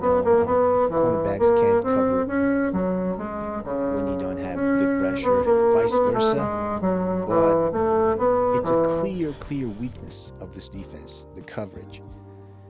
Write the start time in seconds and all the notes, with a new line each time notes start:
0.00 B3
0.24 A#3
0.45 B3
0.89 E3
1.38 A#3
1.83 C4
2.27 C#4
2.72 F#3
3.17 G#3
3.64 C#3
4.53 C#4
5.22 B3
5.44 A#3
5.89 B3
6.13 A3
6.36 G#3
6.81 F#3
7.28 E3
7.71 A3
8.17 B3
8.63 E3